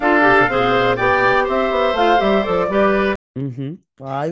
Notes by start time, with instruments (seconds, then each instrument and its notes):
0.00 bassoon D4, clarinet F4, oboe A4, flute F5
0.21 clarinet G4
0.48 bassoon C4, clarinet G#4, oboe C5
0.96 bassoon B3, clarinet G4, oboe D5, flute G5
1.44 bassoon C4, oboe C5, flute E5
1.70 bassoon B3
1.93 bassoon A3, clarinet F4, flute F5
2.17 bassoon G3, clarinet G4, flute E5
2.43 bassoon F3, clarinet A4, flute D5
2.69 bassoon G3, clarinet G4, oboe B4